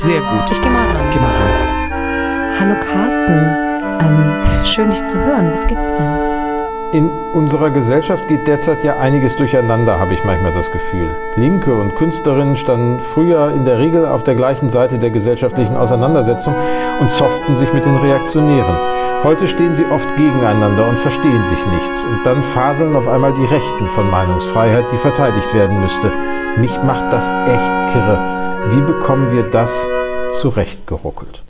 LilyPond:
<<
  \new Staff \with { instrumentName = "flute" } { \time 4/4 \tempo 4 = 63 ais''4 a''4 g''4 fis''4 | e''2 fis''4 e''4~ | e''1~ | e''1~ |
e''16 fis''2 gis''4 fis''8.~ | fis''16 gis''2.~ gis''8. | ais''2 gis''2 | fis''2 cis''4 dis''4 | }
  \new Staff \with { instrumentName = "oboe" } { \time 4/4 dis''8 d''8 c''4 ais'8 a'4. | b'4 a'2.~ | a'1~ | a'1~ |
a'4~ a'16 b'4. cis''8 dis''8.~ | dis''16 cis''2.~ cis''8.~ | cis''8 b'8 cis''8 ais'8 dis''4 cis''8 gis'8 | ais'2. b'4 | }
  \new Staff \with { instrumentName = "clarinet" } { \time 4/4 g'16 ais16 f'8 dis'4 e'4 d'4~ | d'4 cis'4 d'4 cis'4~ | cis'1~ | cis'1~ |
cis'4~ cis'16 dis'4 e'4 fis'8.~ | fis'4~ fis'16 f'2~ f'8. | fis'2. f'4 | cis'2 fis'2 | }
  \new Staff \with { instrumentName = "bassoon" } { \time 4/4 g4 c'4 cis'4 d'4 | g4 a4 d4 a4~ | a1~ | a1~ |
a16 fis4 b4 e4 b8.~ | b16 cis'2.~ cis'8. | ais8 gis8 fis4 b4 cis'4 | fis2. b4 | }
>>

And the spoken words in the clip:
sehr gut. Ich gehe mal ran. Geh mal ran. Hallo Carsten. Ähm, schön dich zu hören. Was gibt's denn? In unserer Gesellschaft geht derzeit ja einiges durcheinander, habe ich manchmal das Gefühl. Linke und Künstlerinnen standen früher in der Regel auf der gleichen Seite der gesellschaftlichen Auseinandersetzung und zofften sich mit den Reaktionären. Heute stehen sie oft gegeneinander und verstehen sich nicht. Und dann faseln auf einmal die Rechten von Meinungsfreiheit, die verteidigt werden müsste. Mich macht das echt kirre. Wie bekommen wir das zurechtgeruckelt?